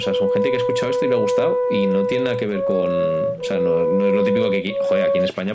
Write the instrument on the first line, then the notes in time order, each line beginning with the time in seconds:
horn
0.00 B4
2.51 C#5
3.38 B4
4.67 C#5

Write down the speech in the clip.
sea, son gente que ha escuchado esto y le ha gustado y no tiene nada que ver con. O sea, no, no es lo típico que, joder, aquí en España,